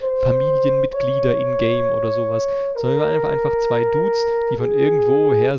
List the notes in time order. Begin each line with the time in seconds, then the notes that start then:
0.00 C5
0.91 C#5
2.75 A#4
4.59 G#4